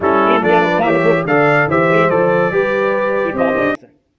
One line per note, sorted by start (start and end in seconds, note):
0.00 0.41 G3
0.00 0.41 C#4
0.00 0.41 E4
0.00 0.43 A4
0.41 0.83 F3
0.41 0.83 D4
0.41 0.62 A4
0.41 0.81 D5
0.62 0.83 B4
0.81 1.25 E3
0.81 1.27 G4
0.81 1.26 C#5
0.81 1.23 E5
1.25 1.67 D3
1.25 1.69 A4
1.25 1.68 D5
1.25 1.68 F5
1.67 2.09 E3
1.67 2.10 G4
1.67 2.52 C5
1.67 2.10 E5
2.10 2.51 F3
2.10 2.51 A4
2.10 3.36 D5
2.51 3.33 G3
2.51 3.75 G4
2.51 3.33 B4
3.33 3.54 C4
3.33 3.75 C5
3.33 3.75 D#5
3.56 3.75 D4